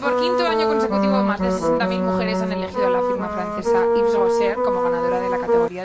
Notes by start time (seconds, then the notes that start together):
0.02 B3
0.45 A3
0.88 G3
1.38 F#3
1.60 E3
1.80 F#3
2.73 B3
3.17 G#3
3.63 A#3
4.54 B3
5.46 A#3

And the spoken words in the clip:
por quinto año consecutivo más de 60.000 mujeres han elegido a la firma francesa Yves Rocher como ganadora de la categoría